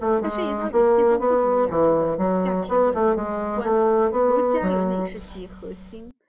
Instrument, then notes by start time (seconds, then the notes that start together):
bassoon
0.00 A3
0.21 G#3
0.72 A#3
1.19 B3
1.70 E3
2.17 F#3
2.68 B3
2.94 A3
3.15 G#3
3.63 A3
4.11 B3
4.62 F#3